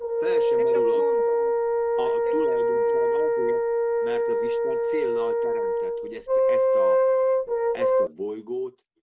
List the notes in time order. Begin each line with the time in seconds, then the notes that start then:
0.00 A#4
6.26 C5
7.47 A#4
7.78 C5